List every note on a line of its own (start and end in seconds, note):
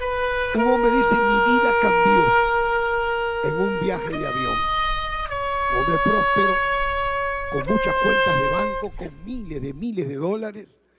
0.00 0.57 B4
0.57 4.10 A#4
4.12 5.29 D#5
5.29 7.64 C#5
7.66 8.83 C5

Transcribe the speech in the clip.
Un hombre dice, mi vida cambió en un viaje de avión. Un hombre próspero, con muchas cuentas de banco, con miles de miles de dólares,